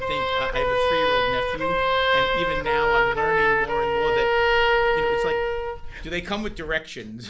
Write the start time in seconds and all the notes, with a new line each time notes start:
0.00 C5
0.53 B4
1.59 C5
2.64 A#4
3.15 A4
3.68 A#4